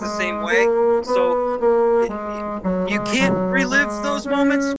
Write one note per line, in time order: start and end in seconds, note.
0.00 0.49 G#3
0.49 1.02 A#3
1.06 1.59 B3
1.60 2.07 A#3
2.07 2.60 G#3
2.63 2.89 F#3
2.89 3.16 G#3
3.19 3.69 F#3
3.69 4.22 G#3
4.24 4.76 C#4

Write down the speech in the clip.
the same way. So you can't relive those moments,